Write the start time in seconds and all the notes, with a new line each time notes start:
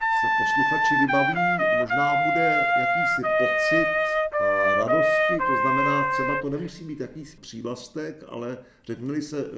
0.00 A5
1.07 G5
1.35 F5
1.58 D#5
1.89 F5
3.22 D#5
4.32 D5
4.87 D#5
5.39 C5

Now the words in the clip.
se posluchači vybaví, možná bude jakýsi pocit a radosti, to znamená, třeba to nemusí být jakýsi přívlastek, ale řekneli se